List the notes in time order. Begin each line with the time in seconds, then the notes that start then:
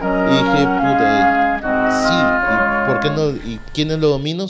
0.00 F#3 C#4 A#4 D#5
0.45 F5
0.62 F#5
0.78 G#3 G#4 F5
1.60 G#2 C4 F#4 D#5
2.02 F4
2.40 C#3 G#3 C#5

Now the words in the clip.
y dije, puta, eh, sí, ¿y por qué no? ¿Y quiénes lo dominan?